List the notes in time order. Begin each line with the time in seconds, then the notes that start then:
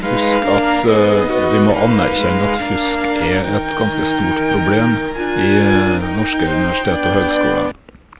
0.00 G#3 D#4 B4 F5
0.41 A#3 D4 A#4
0.83 B3 D#4 D#5
0.89 G#4
1.29 F#4
1.71 A#3 B4 F5
2.17 G#3
2.57 A#3 D4 A#4
3.42 D#3 D#4 G5
5.14 D4 F4 G#5
6.00 D#4 G5
6.43 C5
6.88 B3 D4 D5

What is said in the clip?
fusk at uh, vi må anerkjenne at fusk er et ganske stort problem i uh, norske universitet og høgskoler.